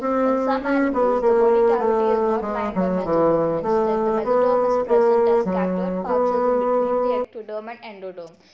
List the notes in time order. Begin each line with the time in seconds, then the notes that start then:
0.00 C4
0.61 C#4
0.93 B3
1.21 A#3
1.79 A3
2.41 G#3
2.75 F#3
3.04 E3
3.62 A3
4.23 B3
4.87 A#3
5.44 F#3
6.05 B3